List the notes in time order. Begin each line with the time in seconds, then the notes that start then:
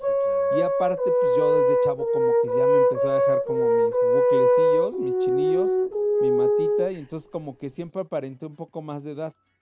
0.00 C#5
0.97 B4
1.98 A#4
2.47 B4
2.94 C#5
3.46 A#4
3.91 B4
4.92 F#4
5.91 G#4